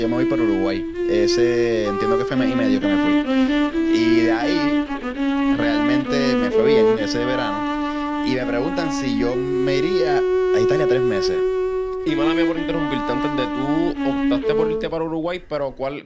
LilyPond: \new Staff \with { instrumentName = "viola" } { \time 4/4 \tempo 4 = 129 e'2 f'2 | g'4 c'4 d'4 c'8 d'8 | e'4. d'4 cis'16 b16 cis'4 | d'4 b4 a4 d'4~ |
d'2 cis'2 | fis'1~ | fis'2 e'4 d'4~ | d'2 cis'4 a4 | }